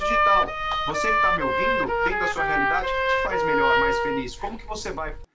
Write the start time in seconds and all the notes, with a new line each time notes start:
0.00 D5
0.46 D#5
0.93 D5
1.39 C5
1.87 A#4
2.10 G#4
2.36 G4
2.82 C5
3.30 A#4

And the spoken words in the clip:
digital. Você que está me ouvindo, dentro da sua realidade, o que te faz melhor, mais feliz? Como que você vai